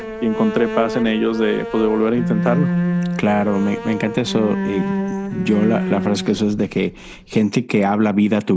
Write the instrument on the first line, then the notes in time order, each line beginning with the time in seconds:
cello
0.00 A3
1.07 A#3
2.16 F3
3.22 A#3
4.25 G3
5.30 F#3